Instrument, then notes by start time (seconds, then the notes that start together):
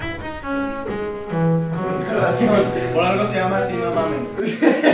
double bass
0.00 E4
0.21 D#4
0.42 C#4
0.88 G#3
1.31 E3
1.76 F#3
2.18 B2
3.54 B3
3.71 A#3
3.95 G#3